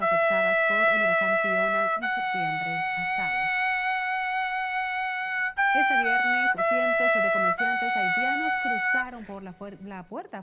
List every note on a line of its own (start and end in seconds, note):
0.00 2.01 E5
2.01 5.54 F#5
5.56 6.04 G5
6.04 6.54 F#5
6.57 7.57 E5
7.57 9.08 F#5